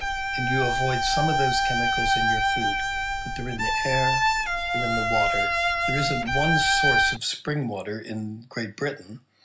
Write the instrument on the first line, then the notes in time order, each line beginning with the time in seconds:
violin
0.00 G5
3.58 A5
4.45 F5
6.26 G5